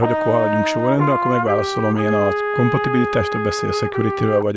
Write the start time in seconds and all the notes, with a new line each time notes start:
0.02 D#4
0.99 F4
1.47 G4
1.97 G#4
3.92 G4